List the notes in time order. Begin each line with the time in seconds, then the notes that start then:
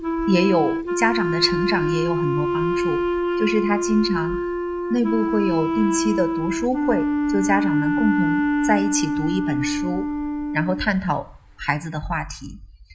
0.00 E4
0.84 F4
5.01 E4
6.70 D4